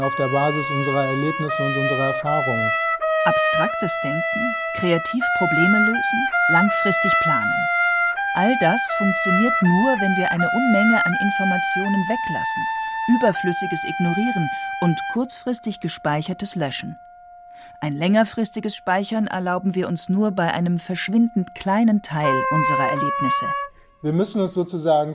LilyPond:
\new Staff \with { instrumentName = "trumpet" } { \time 4/4 \tempo 4 = 81 cis''2 dis''4 e''4 | dis''4 e''2 f''4 | g''8 f''8 e''4 f''4 g''4 | e''4 a''8 g''8 f''4 g''4 |
a''2 g''2~ | g''8 f''2.~ f''8~ | f''1~ | f''2 c''4 cis''4 | }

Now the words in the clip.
auf der Basis unserer Erlebnisse und unserer Erfahrungen. Abstraktes Denken, kreativ Probleme lösen, langfristig planen. All das funktioniert nur, wenn wir eine Unmenge an Informationen weglassen, Überflüssiges ignorieren und kurzfristig Gespeichertes löschen. Ein längerfristiges Speichern erlauben wir uns nur bei einem verschwindend kleinen Teil unserer Erlebnisse. Wir müssen uns sozusagen